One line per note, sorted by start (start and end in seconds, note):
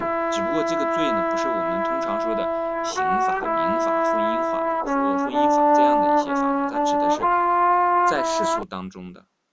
0.00 2.95 E4
2.95 3.43 F#4
3.44 4.85 E4
4.85 5.32 C#4
5.32 6.25 D4
6.25 6.72 C#4
6.72 7.19 D4
7.21 8.15 F4
8.15 8.62 E4